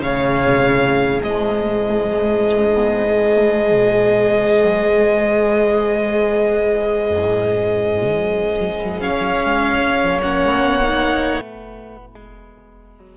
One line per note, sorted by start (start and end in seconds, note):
0.00 1.20 C#3
0.00 10.22 G#4
0.00 1.23 C#5
0.00 1.22 F5
1.22 9.00 G#3
1.22 9.02 C5
1.22 9.01 D#5
9.00 10.20 C#4
9.00 11.41 C#5
9.00 10.21 F5
10.22 11.41 A#3
10.22 10.82 C#4
10.22 11.41 F#5
10.83 11.41 D#4